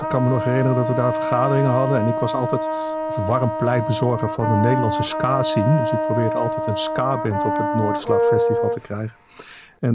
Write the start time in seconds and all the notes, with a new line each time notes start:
0.00 D#4
4.41 D4
5.09 D#4
7.29 D4
8.06 A#3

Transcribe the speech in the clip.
ik kan me nog herinneren dat we daar vergaderingen hadden. En ik was altijd warm pleitbezorger van de Nederlandse ska-scene. Dus ik probeerde altijd een ska-band op het Noorderslag Festival te krijgen. En